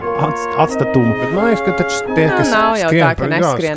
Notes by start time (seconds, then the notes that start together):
0.00 A#3 F4 A#4 C#5
0.67 C4 D#4 D#5
1.02 G#4
1.35 C#4 F5
2.07 C4 D#4 G#5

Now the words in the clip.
ats- atstatumu? Bet man liekas, ka tie, Nu, kas nav jau skrien tā, ka par- jā, neskrien